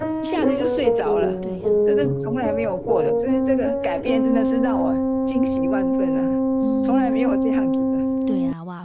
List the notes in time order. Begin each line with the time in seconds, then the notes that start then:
0.00 D#4
0.42 C#4
0.60 B3
0.82 A#3
1.03 G#3
1.19 F#3
1.63 G#3
2.02 C#3
2.41 C#4
2.86 A#3
3.26 C4
3.62 C#4
4.05 C4